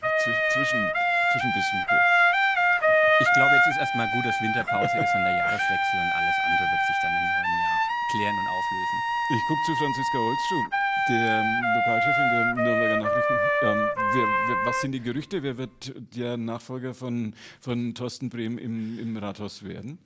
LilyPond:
\new Staff \with { instrumentName = "trumpet" } { \time 4/4 \tempo 4 = 129 dis''2 f''4 g''4 | f''4 g''8 f''8 dis''4 f''4 | g''2 f''2 | g''1 |
a''4 ais''2.~ | ais''2. g''4~ | g''4 f''2 dis''4 | d''2 c''2 | }